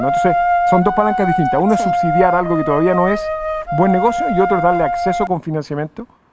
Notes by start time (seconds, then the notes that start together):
0.00 F5
0.80 F#5
1.64 F5
2.42 D#5
3.66 F5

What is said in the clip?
¿no? Entonces, son dos palancas distintas. Uno es subsidiar algo que todavía no es buen negocio y otro es darle acceso con financiamiento